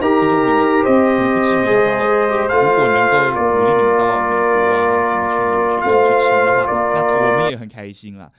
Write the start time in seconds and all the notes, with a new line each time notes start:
0.00 D#4 G4 A#4 A#5
0.83 C4 C5 D#5
1.66 G#3 G#4
2.28 G4
2.48 A3 F4 F5
3.34 A#3 A#4 D5
5.81 A3 C5 F5
6.66 A#3 A#4 D5